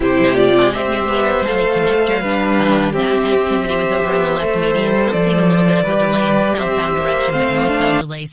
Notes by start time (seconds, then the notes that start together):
0.00 C3 E4 G4 C5
0.35 F4 D5
0.73 C4 G4 C5 E5
1.08 B3
1.44 A3 A4 F5
2.20 G3 D4 B4
2.92 C4 G4 E5
3.67 G4 C5
4.04 B3
4.40 A3 A4
4.74 G3
5.12 F3 D5
5.83 G3 G4 B4
6.58 C4 C5 E5
6.97 A#3
7.31 A3 C4 F5
7.68 D4